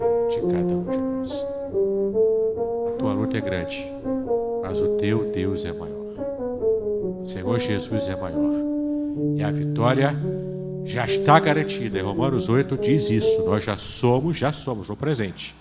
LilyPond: \new Staff \with { instrumentName = "tuba" } { \time 4/4 \tempo 4 = 141 ais4 f4 c'4 cis'4 | g4 a4 ais4 c'4 | cis'4. c'8 ais4 gis4~ | gis2~ gis8 cis'8 b8 a8 |
gis8 fis4 b4 cis'4 d'8~ | d'4. d2~ d8 | fis2 g2 | fis8 e8 fis4 gis4 a4 | }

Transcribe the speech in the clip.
de cada um de nós. A tua luta é grande, mas o teu Deus é maior. Senhor Jesus é maior. E a vitória já está garantida. Em Romanos 8 diz isso. Nós já somos, já somos no presente,